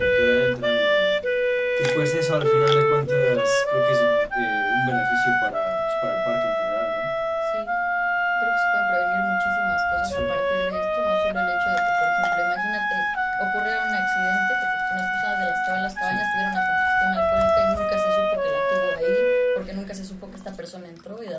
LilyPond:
\new Staff \with { instrumentName = "clarinet" } { \time 4/4 \tempo 4 = 98 b'4 d''4 b'2 | a'4 b'8 cis''8 d''4 g''4 | fis''4 e''2.~ | e''8 f''2.~ f''8~ |
f''8 cis''4 dis''4 f''4.~ | f''8 gis''4 fis''2~ fis''8~ | fis''2 gis''4 fis''4 | e''4 dis''4 cis''4 b'4 | }